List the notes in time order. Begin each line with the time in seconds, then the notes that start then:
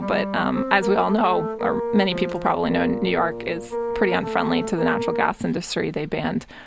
0.00 G3
0.52 C4
0.80 A#3
1.05 A3
1.57 A#3
2.08 F3
2.65 A#2
3.69 A#3
4.20 A3
4.75 A#3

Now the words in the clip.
But um, as we all know, or many people probably know, New York is pretty unfriendly to the natural gas industry. They banned